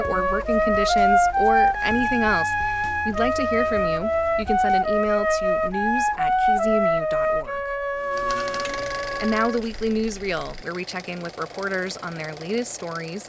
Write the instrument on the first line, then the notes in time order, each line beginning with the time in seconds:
flute
0.00 C#5
0.45 D#5
0.88 F5
1.32 G5
1.73 G#5
3.13 D#5
4.00 E5
4.46 F#5
4.83 D#5
5.72 G#5
6.16 F#5
6.58 E5
6.99 D#5
7.46 C#5